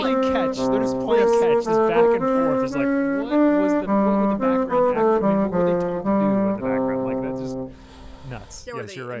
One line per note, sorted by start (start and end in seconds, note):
0.00 0.55 C4
0.55 1.07 C3
1.07 1.62 A#3
1.64 1.92 A3
1.92 2.18 A#3
2.18 2.69 C4
2.69 3.25 C#4
3.29 3.84 D4
3.86 4.38 G3
4.38 4.66 C4
4.69 4.93 B3
4.93 5.20 A3
5.20 5.48 G3
5.51 6.03 F3
6.03 6.58 G3
6.58 7.68 C3